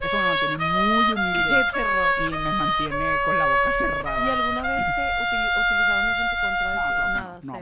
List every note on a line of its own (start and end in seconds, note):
0.00 0.58 C#5
0.58 1.15 D#5
1.15 1.73 F5
1.73 2.30 C#5
2.31 2.89 D#5
2.90 4.05 C#5
4.05 4.62 D#5
4.63 7.22 F5